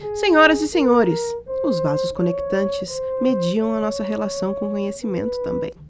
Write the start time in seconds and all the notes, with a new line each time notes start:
0.00 G#4
0.72 A#4
1.46 C5
2.14 C#5
2.86 C5
3.58 C#5
5.02 B4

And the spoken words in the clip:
Senhoras e senhores, os vasos conectantes mediam a nossa relação com o conhecimento também.